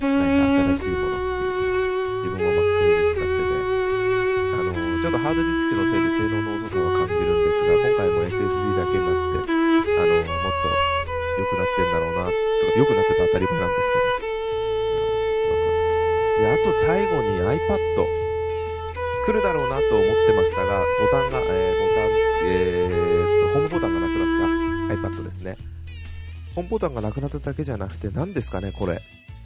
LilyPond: \new Staff \with { instrumentName = "violin" } { \time 4/4 \tempo 4 = 76 cis'4 fis'2 gis'4 | fis'2 e'2~ | e'8 fis'8 gis'4. fis'4. | e'8 gis'8 cis''4 b'4. a'8~ |
a'4 b'4 a'2~ | a'1 | b'4 a'4 b'4 a'4~ | a'4 gis'4 e'2 | }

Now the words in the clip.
なんか新しいものっていうのは。自分も Mac mini 使ってて。あの、ちょっとハードディスクのせいで性能の遅さは感じるんですが、今回も SSD だけになって、あの、もっと良くなってんだろうな、とか、良くなってた当たり前なんですけど。だから、ワクワク。で、あと最後に iPad。来るだろうなと思ってましたが、ボタンが、えー、ボタン、えー、と、ホームボタンがなくなった iPad ですね。ホームボタンがなくなっただけじゃなくて、何ですかね、これ。